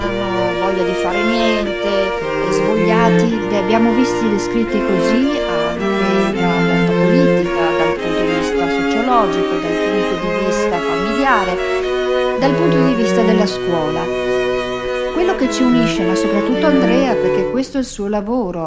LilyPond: <<
  \new Staff \with { instrumentName = "violin" } { \time 4/4 \tempo 4 = 109 d''4. dis''8 f''8 dis''8 d''4 | c''2 ais'2~ | ais'8 c''4 d''4 e''4 f''8~ | f''8 c''4 cis''4 dis''8 f''16 fis''16 f''8~ |
f''8 dis''2. e''8~ | e''8 fis''8 e''8 dis''4 cis''4.~ | cis''8 dis''2.~ dis''8 | e''4 cis''4 d''4 b'4 | }
  \new Staff \with { instrumentName = "violin" } { \time 4/4 ais'2 c''4 ais'4~ | ais'4 a'4 f'2~ | f'2~ f'8 g'4 a'8~ | a'4. ais'4 gis'4.~ |
gis'8 g'4 gis'4 c''4 cis''8~ | cis''4. b'2 ais'8~ | ais'8 b'2.~ b'8~ | b'4 a'2. | }
  \new Staff \with { instrumentName = "viola" } { \time 4/4 f'1 | g'4 f'8 dis'8 d'2~ | d'8 c'4 ais2 c'8~ | c'8 f'2 dis'4 cis'8~ |
cis'8 dis'2 gis'4.~ | gis'8 fis'2 gis'4 fis'8~ | fis'1 | e'2 d'8 e'8 fis'4 | }
  \new Staff \with { instrumentName = "cello" } { \time 4/4 ais,4 ais4 a4 ais4 | dis4 f4 ais,2~ | ais,8 a4 ais4 g4 f8~ | f4. ais4 c'4 cis'8~ |
cis'4. c'4 gis4 cis'8~ | cis'8 ais4 b4 e4 fis8~ | fis8 b,2~ b,8 b8 a8 | gis8 e8 a8 gis8 fis4 d4 | }
>>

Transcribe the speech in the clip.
hanno voglia di fare niente, eh, svogliati. Li abbiamo visti descritti così anche da molta politica, dal punto di vista sociologico, dal punto di vista familiare, dal punto di vista della scuola. Quello che ci unisce, ma soprattutto Andrea, perché questo è il suo lavoro,